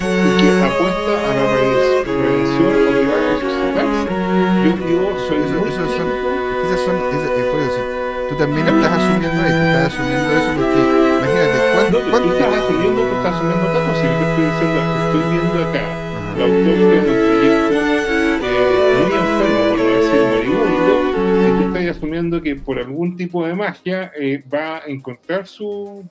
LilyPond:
<<
  \new Staff \with { instrumentName = "violin" } { \time 4/4 \tempo 4 = 88 fis''4 dis''2 cis''4~ | cis''2. dis''4~ | dis''1~ | dis''8 e''4 g''4 fis''4 e''8~ |
e''8 fis''4 dis''4. e''4~ | e''1 | a'4 e''4 fis''4 d''4 | e''8 d''8 cis''4 b'4 a'4 | }
  \new Staff \with { instrumentName = "violin" } { \time 4/4 cis''2 c''4 gis'4~ | gis'4 fis'8 gis'8 ais'4 b'4~ | b'1~ | b'2. a'8 g'8~ |
g'8 c''4 b'2~ b'8~ | b'1 | a'2. b'4~ | b'4 a'4 fis'2 | }
  \new Staff \with { instrumentName = "viola" } { \time 4/4 a'4 gis'4. fis'8 e'4~ | e'8 dis'8 cis'4 fis'2~ | fis'1~ | fis'8 b4 e'4 dis'4 e'8~ |
e'8 a'4 fis'2 gis'8~ | gis'1 | cis'8 d'8 e'4 d'8 e'8 fis'4 | e'2 d'4 cis'4 | }
  \new Staff \with { instrumentName = "cello" } { \time 4/4 fis4 gis2 cis4 | cis'8 b8 ais8 gis8 fis4 b4~ | b1~ | b8 g8 fis8 e4 b4 c'8~ |
c'8 a4 b4 b,4 e8~ | e1 | fis4 cis'4 d'8 cis'8 b8 a8 | gis4 a4 b4 fis4 | }
>>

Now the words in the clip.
y que apuesta a la redención o que va a resucitarse. Yo, yo soy muy son, es que esas son, eh, pues, si tú también estás asumiendo ahí, pues estás asumiendo eso porque imagínate cuánto, no, tú estás asumiendo, tú estás asumiendo otra cosa. Yo te estoy diciendo, estoy viendo acá la autopsia de un proyecto eh, muy enfermo, por no decir moribundo, y tú estás asumiendo que por algún tipo de magia eh, va a encontrar su